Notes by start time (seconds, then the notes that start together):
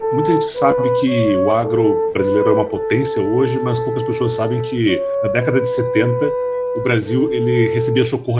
0.00 A4
0.54 B4
1.06 C#5
1.61 A4
2.14 B4
2.67 A4
4.86 C#5
5.38 B4
7.05 A4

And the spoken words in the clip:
muita gente sabe que o agro brasileiro é uma potência hoje, mas poucas pessoas sabem que na década de 70 o Brasil ele recebia socorro